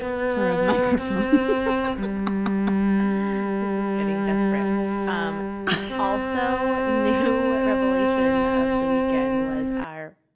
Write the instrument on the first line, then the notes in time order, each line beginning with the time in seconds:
cello
0.00 B3
0.97 C4
1.97 G3
5.89 C4